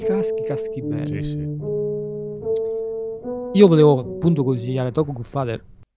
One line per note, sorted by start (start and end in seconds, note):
0.00 0.80 A3
0.80 1.60 D3
1.61 2.41 G#3
2.41 3.21 A3
3.23 4.03 B3
4.03 4.83 F#3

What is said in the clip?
caschi, caschi bene. Sì, sì. Io volevo appunto consigliare Tokyo Godfather